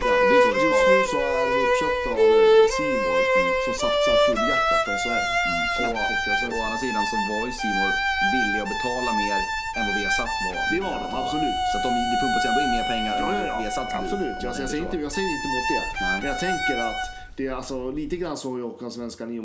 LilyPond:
\new Staff \with { instrumentName = "violin" } { \time 4/4 \tempo 4 = 111 b'4 c''4 b'2 | a'4 c''2 d''4 | e''4 f''2 g''4 | a''2 g''2 |
a''2 g''4 a''8 g''8 | fis''1~ | fis''1 | a''4. g''8 fis''2 | }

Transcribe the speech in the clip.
Exakt, och det är så det ska Just vara. Mm. nu så är de uppköpta av eh, Simor som satsar fullhjärtat på SHL. Knappt Och, å Hockeyallsvenskan. andra sidan så var ju Simor villiga att betala mer än vad Viasat var. Det var de, absolut. Så att de, det pumpas ju ändå in mer pengar än Ja, vad ja, om Absolut. Jag, jag, säger inte, jag säger inte emot det. Nej. Men jag tänker att det är alltså, lite grann så har ju Hockeyallsvenskan i och